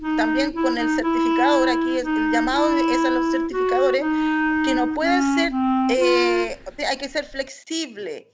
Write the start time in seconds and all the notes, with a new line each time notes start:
0.00 D#4
0.53 E4
0.75 D#4
1.01 E4
2.01 D#4
2.52 E4
3.50 F#4
3.97 D#4
5.00 C#4
5.48 C4
5.97 F4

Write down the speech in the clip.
también con el certificador, aquí el llamado es a los certificadores, que no pueden ser eh, hay que ser flexible.